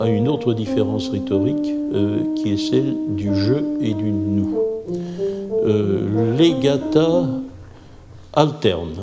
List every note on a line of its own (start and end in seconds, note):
0.00 0.65 A#3
0.66 1.30 C4
1.30 1.92 D4
1.92 3.21 D#4
3.26 3.90 D4
3.90 4.52 D#4
4.52 4.84 A3
4.87 5.17 F3
5.17 5.49 G3
5.49 5.81 A3
5.81 6.13 F3
6.14 6.46 A#3
6.48 6.80 C4
6.80 7.11 D#4
7.11 7.43 C4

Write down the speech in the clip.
à une autre différence rhétorique euh, qui est celle du je et du nous? Les gathas alterne